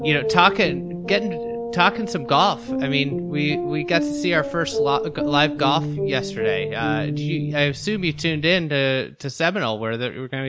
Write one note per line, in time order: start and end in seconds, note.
0.00 0.20 A#3
0.20 0.41 A3
0.41 0.61 G3
0.63 1.03 F3
1.03 2.67 A#3
2.67 3.08 C4
3.10 3.50 F3
3.50 3.90 F4
3.90 4.32 D4
4.33 4.72 C#4
4.72 5.13 A3
5.17 5.56 D4
5.56 5.96 D3
5.96 6.37 G3
6.37 6.78 A3
6.80 7.62 D3